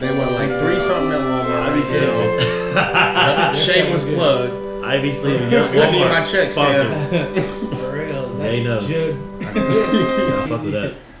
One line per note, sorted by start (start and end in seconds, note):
0.00 0.96 B3
0.00 1.42 G4
0.00 1.42 D5
0.00 0.49 G5
0.49 0.93 F5
0.93 1.88 C4
0.93 1.88 E5
1.42 1.66 A4
1.42 2.85 C5
1.66 1.89 A#4
1.88 2.83 F3
1.88 2.84 A4
1.88 9.50 D5
2.84 9.51 G3
2.84 10.46 G4
2.84 9.51 B4
9.52 10.48 C4
9.52 10.47 C5
9.52 10.48 D#5